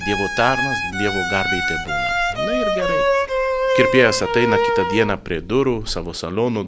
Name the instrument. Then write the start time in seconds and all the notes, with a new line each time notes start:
violin
0.00 G#5
0.92 F#5
1.87 F5
2.35 D#5
2.80 C#5
3.27 C5
4.21 A#4